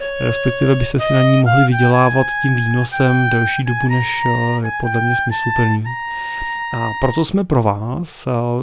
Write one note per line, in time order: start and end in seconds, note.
0.00 0.96 C#5
0.98 1.45 D#5
1.45 1.69 F5
1.70 1.92 G5
1.92 2.89 G#5
2.90 3.63 G5
3.64 3.88 G#5
3.88 4.61 A#5
4.62 4.83 G#5
4.83 5.30 G5
5.30 5.78 A5
5.84 7.26 A#5